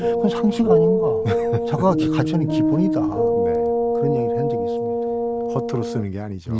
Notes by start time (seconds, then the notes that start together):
0.00 A#3
0.64 A3
1.25 A#3
1.88 D#3
2.47 D#4
3.14 A#3